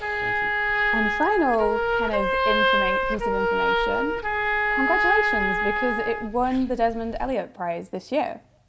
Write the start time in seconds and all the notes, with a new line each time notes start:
0.00 G#4
1.58 A#4
2.11 C5
3.20 A#4
4.22 G#4